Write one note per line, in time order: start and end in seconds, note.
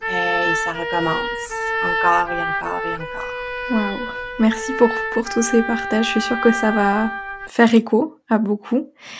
0.01 0.73 A4
0.73 1.48 A#4
1.49 2.24 A4
2.26 2.63 G4
2.64 2.98 A4
2.98 4.48 B4
4.48 5.23 A4
5.24 7.49 G4